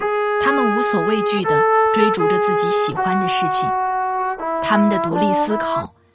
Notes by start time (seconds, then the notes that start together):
0.00 G#4
1.43 A4
2.19 G#4
2.96 F#4
4.38 E4
5.13 D4
5.48 E4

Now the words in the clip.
他们无所畏惧的追逐着自己喜欢的事情，他们的独立思考